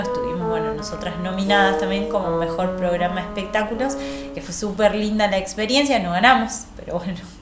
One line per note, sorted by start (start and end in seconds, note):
0.00 0.37 B3
0.39 0.75 A3
0.75 1.45 G#3
1.45 2.19 D#3
2.21 2.58 E3
2.60 2.95 F#3
2.95 3.69 G#3
3.73 4.47 C#3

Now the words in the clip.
estuvimos, bueno, nosotras nominadas también como mejor programa de espectáculos, que fue súper linda la experiencia, no ganamos, pero bueno.